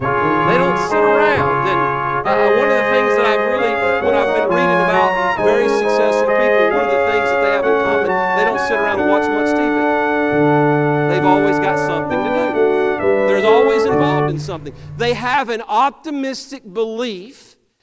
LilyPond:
<<
  \new Staff \with { instrumentName = "trumpet" } { \time 4/4 \tempo 4 = 134 cis''2 c''4 cis''4~ | cis''4 dis''2. | f''4 fis''4 gis''4 ais''4 | gis''2 dis''4 f''4~ |
f''4 fis''4 a''4 gis''4 | fis''1~ | fis''2. g''4 | fis''4 e''2 d''4 | }
  \new Staff \with { instrumentName = "horn" } { \time 4/4 gis'1~ | gis'4 c''2. | cis''8 c''8 cis''2. | c''8 ais'8 c''2 cis''4~ |
cis''1 | a'1~ | a'2. b'4 | fis'4 b'4 a'2 | }
  \new Staff \with { instrumentName = "trombone" } { \time 4/4 f'2 dis'4 f'4~ | f'4 gis'2.~ | gis'4 cis'8 dis'8 f'4 fis'8 f'8 | dis'8 cis'8 dis'4 gis'2~ |
gis'4 cis'4 fis'4. e'8 | d'1~ | d'1~ | d'2 cis'4 fis'4 | }
  \new Staff \with { instrumentName = "tuba" } { \time 4/4 cis8 dis8 f8 fis8 gis4 cis4~ | cis4 gis2. | cis'4 ais4 f4 fis4 | gis2. cis'4~ |
cis'4 a8 gis8 fis4 cis'4 | d'2. d4~ | d4 d'4 cis'4 b4 | a4 g4 a4 d4 | }
>>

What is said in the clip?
They don't sit around. And uh, uh, one of the things that I've really, when I've been reading about very successful people, one of the things that they have in common, they don't sit around and watch much TV. They've always got something to do. They're always involved in something. They have an optimistic belief